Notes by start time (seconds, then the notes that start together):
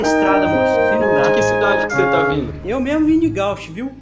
0.00 D#4 A#4 G5
0.26 D4
0.49 C4 C5
0.73 A#3
0.98 G#3 G#5
1.89 C#3 C#4 G#4 F5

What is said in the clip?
estrada, moço. Se não dá. De que cidade que você tá vindo? Eu mesmo vim de Gauch, viu?